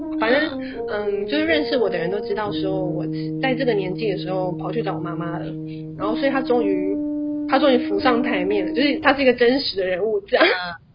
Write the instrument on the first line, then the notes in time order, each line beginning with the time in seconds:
tuba
0.00 D#4
0.27 D4
0.49 C4
0.74 A#3
0.96 G#3
1.47 A#3
2.45 D#3
5.98 D#4
6.57 D4
7.50 D#4
7.99 D4
8.48 D#4